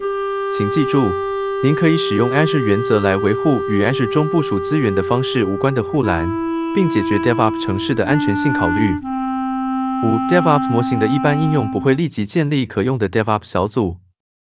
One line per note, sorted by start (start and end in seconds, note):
0.00 5.99 G4
6.00 8.00 E4
8.02 9.00 D4
9.00 12.00 C4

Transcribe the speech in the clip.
请记住，您可以使用 Azure 原则来维护与 Azure 中部署资源的方式无关的护栏。并解决 DevOps 城市的安全性考虑。五、DevOps 模型的一般应用不会立即建立可用的 DevOps 小组。